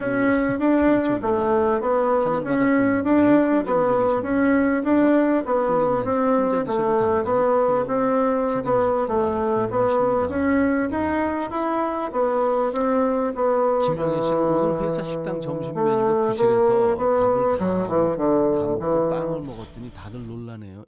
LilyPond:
\new Staff \with { instrumentName = "bassoon" } { \time 4/4 \tempo 4 = 99 cis'4 d'4 a4 b4 | cis'4 d'4 b4 cis'4 | d'4 b4 c'4 a4 | b4 c'4~ c'16 b8. a4 |
b4 cis'4 dis'4 e'4 | b4 c'4 b4 e4~ | e2 a4 ais4 | b4 fis8 e8 d4 e4 | }